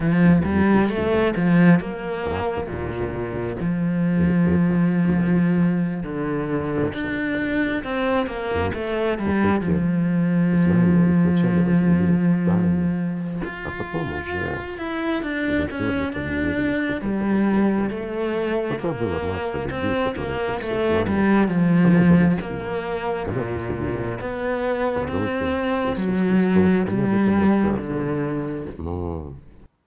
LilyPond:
\new Staff \with { instrumentName = "cello" } { \time 4/4 \tempo 4 = 67 f8 g8 a8 f8 ais4 ais,4 | f2~ f8. d4 d'16~ | d'8. c'8 ais8 a8 g8 f4~ f16~ | f2. f'4~ |
f'8 e'8 d'8 cis'8 d'4 g4 | a4 ais4 c'8 ais8 a8 g8 | f4 ais4 ais,4 b4 | c'4 fis4 g4 d4 | }